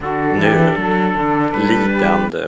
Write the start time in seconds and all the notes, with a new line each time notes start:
0.00 D3 D4 F#4 A4
0.36 E3 G4
0.77 F#3 A4
1.14 D3
1.52 G3 B4
1.90 G4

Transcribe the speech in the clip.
nöd, lidande